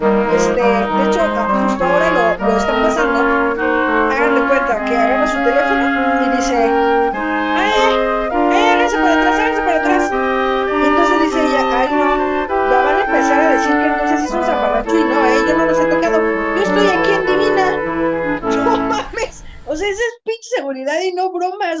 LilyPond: <<
  \new Staff \with { instrumentName = "flute" } { \time 4/4 \tempo 4 = 101 dis'4 ais'4 c''4 cis''4 | dis''4 cis''4 c''4 cis''4 | dis''4 f''2 g''4 | gis''4 dis''4 f''4 g''4~ |
g''2 ais''4 a''4~ | a''4 g''2 fis''4 | e''8 d''8 cis''4 b'4 cis''4 | d''8 cis''8 b'2 a'4 | }
  \new Staff \with { instrumentName = "oboe" } { \time 4/4 ais4 dis'2 gis'4 | ais'4 f'4 fis'4 f'4 | gis'2. ais'4 | c''2 ais'2~ |
ais'4 dis''4 d''4 dis''4 | d''8 c''8 b'4 a'2 | b'4 a'4. gis'8 a'4~ | a'2~ a'8 gis'8 e'4 | }
  \new Staff \with { instrumentName = "clarinet" } { \time 4/4 g8 gis8 ais8 g8 gis8 c'8 f'4 | ais8 c'8 cis'4 dis'4 cis'4 | c'4 cis'2. | dis'4 gis'4 f'4 dis'4~ |
dis'8 f'8 g'2. | fis'4 g'4 e'4 d'4 | b4 e'2. | d'8 e'8 fis'4 e'8. d'16 cis'4 | }
  \new Staff \with { instrumentName = "bassoon" } { \time 4/4 dis8 f8 g8 dis8 gis8 g8 f4 | g8 a8 ais4. a8 ais8 cis'8 | gis4 cis'4 c'4 ais4 | gis4 c'4 d'4 dis'4~ |
dis'8 d'8 c'4 d'4 c'4 | d'4 e'4 cis'4 d'4 | gis4 a4 e4 a8 gis8 | fis8 e8 d4 e4 a,4 | }
>>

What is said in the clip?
Este, de hecho, ah, justo ahora lo, lo están pasando. Hagan de cuenta que agarra su teléfono y dice, ay, ay, háganse para atrás, háganse para atrás. Y entonces dice ella, ay, no, ya van a empezar a decir que entonces hizo un zafarrancho y no, eh, yo no los he tocado. Yo estoy aquí en Divina. No mames. O sea, esa es pinche seguridad y no bromas.